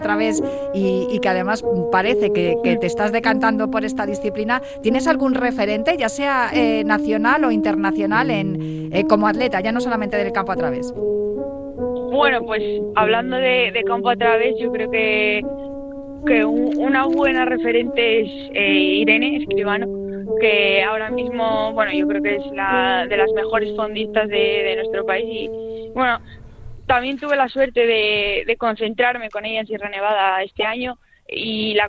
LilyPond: \new Staff \with { instrumentName = "tuba" } { \time 4/4 \tempo 4 = 74 dis'8 cis'8 b4 ais8 gis8 ais4 | c'4 cis'4 c'4 cis'4 | d'4 dis'4 dis4 dis'8 cis'8 | b8 ais8 b8 gis8 cis'8 b8 ais8 gis8 |
fis4 g8 a8 b4 cis'4 | d'4 e'4 cis'4 d'4 | g4 a4 b8 cis'8 d'8 cis'8 | b8 a8 gis4 a2 | }